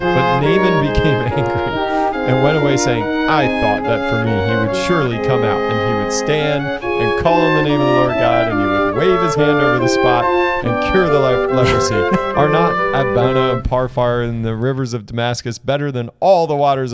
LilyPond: <<
  \new Staff \with { instrumentName = "oboe" } { \time 4/4 \tempo 4 = 141 c''4 cis''4 c''4 ais'4~ | ais'4 f''2 fis''4 | gis''4 f''4 fis''4 f''4 | dis''2. f''8 fis''8 |
gis''4 a''4 ais''4 a''8 g''8 | f''4 e''4 f''4 g''4 | a''4 g''4 f''4 e''4 | f''8 e''8 d''2 e''4 | }
  \new Staff \with { instrumentName = "flute" } { \time 4/4 gis'4 ais'4 gis'2 | g'4 gis'4 ais'2 | gis'2 ais'8 c''8 cis''4 | gis'1 |
cis''4 c''4 d''4 e''4 | d''4 cis''4 d''4 c''4~ | c''4 d''2 c''4~ | c''2 b'4 c''4 | }
  \new Staff \with { instrumentName = "horn" } { \time 4/4 f'4 dis'2 f'4 | dis'4 c'4 f'4 dis'4~ | dis'4 cis'2. | c'2. cis'4 |
gis'4 fis'4 f'4 e'4 | f'8 g'8 a'2 g'4 | f'4 d'4 g'2 | f'8 g'8 a'4 g'2 | }
  \new Staff \with { instrumentName = "tuba" } { \time 4/4 f4 g4 gis4 cis'4 | dis'2 d'4 dis'4 | c'4 cis'4 ais4 fis4 | gis2. cis'4 |
f'4 dis'4 d'4 cis'4 | d'4 a4 d'4 e'4 | f'4 b4 a8 b8 c'8 b8 | a8 g8 f4 g4 c4 | }
>>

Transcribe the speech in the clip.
But Naaman became angry and went away, saying, "I thought that for me he would surely come out, and he would stand and call on the name of the Lord God, and he would wave his hand over the spot and cure the le- leprosy. Are not Abana and Pharpar and the rivers of Damascus better than all the waters